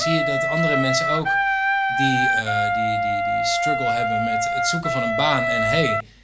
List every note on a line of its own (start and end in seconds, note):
0.00 1.20 E5
1.24 2.44 G5
2.45 4.83 F5
4.83 6.01 E5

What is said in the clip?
Zie je dat andere mensen ook die, eh, die, die, die struggle hebben met het zoeken van een baan en hey,